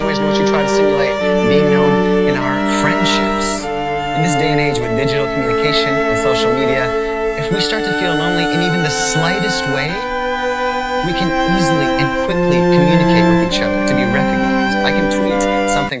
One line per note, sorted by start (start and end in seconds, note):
0.00 1.19 G3
0.00 1.20 G4
0.00 1.20 A#4
0.00 2.40 D5
1.19 2.39 F#3
1.19 4.80 D4
1.19 2.38 A4
2.38 3.58 G3
2.38 3.58 A#4
2.38 3.60 E5
3.60 4.82 D3
3.60 9.88 A4
3.60 4.80 F5
4.80 7.50 A3
4.80 7.48 C#4
4.80 7.50 E5
7.48 11.08 D4
7.48 8.68 D4
7.48 9.87 F#5
8.68 9.88 C4
9.87 11.08 B3
9.87 11.08 B4
9.87 12.27 G5
11.08 12.28 C4
11.08 12.28 E4
11.08 14.71 C5
12.29 13.48 F3
12.29 12.88 F4
12.29 13.50 A5
12.88 13.48 E4
13.49 15.89 G3
13.49 14.09 D4
13.49 15.29 G5
14.11 14.69 C4
14.69 15.89 D4
14.69 15.89 B4
15.29 15.89 F5